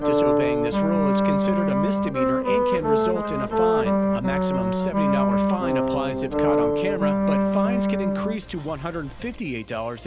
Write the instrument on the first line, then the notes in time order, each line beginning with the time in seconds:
bassoon
0.00 D3
0.71 G3
2.12 C4
2.43 B3
2.83 A3
3.13 G#3
3.50 A3
3.83 G3
4.23 F#3
4.92 G3
5.58 C3
6.29 D3
6.98 G3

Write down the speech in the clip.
Disobeying this rule is considered a misdemeanor and can result in a fine. A maximum $70 fine applies if caught on camera, but fines can increase to $158